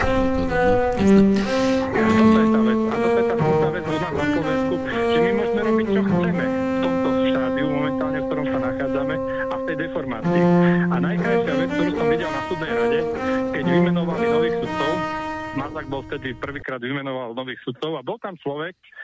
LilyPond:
\new Staff \with { instrumentName = "double bass" } { \time 4/4 \tempo 4 = 123 c'4 b4 g4 c'4 | a2 ais4 dis4 | dis'8 d'8 c'4 ais4. a8 | g8 f8 c'2.~ |
c'1~ | c'4 f2 ais8 c'8 | d'8 ais8 dis'4 ais4 c'4 | f4 ais4 dis'2 | }